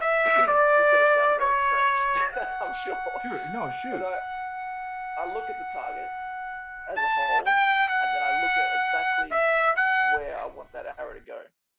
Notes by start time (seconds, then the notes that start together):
0.00 E5
0.47 D5
1.39 C#5
2.31 F#5
6.95 A5
7.45 G5
7.88 F#5
9.30 E5
9.75 F#5